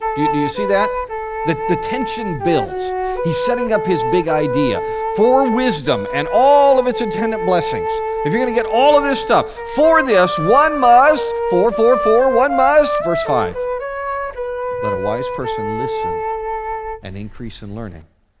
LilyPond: \new Staff \with { instrumentName = "flute" } { \time 4/4 \tempo 4 = 113 a'4 b'4 a'2~ | a'8 g'8 fis'4 b'4 a'4 | b'4 a'2 b'4~ | b'4 a'2.~ |
a'2 ais'8 c''8 d''4~ | d''8. c''16 ais'4 d''4 c''8 f''8 | d''8 e''8 a'8 b'8 cis''4 b'4~ | b'4 a'2. | }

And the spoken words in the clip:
Do you, do you see that? The, the tension builds. He's setting up his big idea for wisdom and all of its attendant blessings. If you're going to get all of this stuff, for this, one must, four, four, four, one must, verse 5. Let a wise person listen and increase in learning.